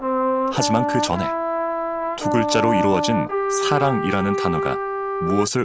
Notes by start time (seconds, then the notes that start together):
0.00 C4
0.57 D4
1.12 E4
2.20 D4
3.29 G4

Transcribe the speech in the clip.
하지만 그 전에 두 글자로 이루어진 사랑이라는 단어가 무엇을